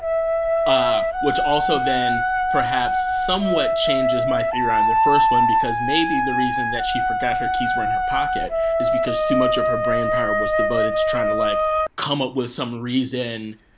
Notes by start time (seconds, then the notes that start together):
0.00 E5
1.11 F#5
3.38 E5
4.51 A5
5.64 G#5
6.77 F#5
8.49 E5
9.06 D#5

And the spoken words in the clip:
uh, which also then perhaps somewhat changes my theory on the first one because maybe the reason that she forgot her keys were in her pocket is because too much of her brain power was devoted to trying to like come up with some reason